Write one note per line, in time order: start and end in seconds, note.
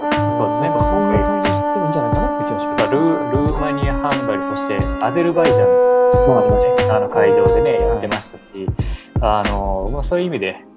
0.00 3.53 D4
3.57 5.33 C#4
5.33 7.09 B3
7.12 8.01 A#3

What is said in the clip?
そうですね、まあ、そういう感じにしてもいいんじゃないかなって気がします。ルルーマニア、ハンガリー、そしてアゼルバイジャン。もありました、あの会場でね、やってましたし、はい、あのまあ、そういう意味で、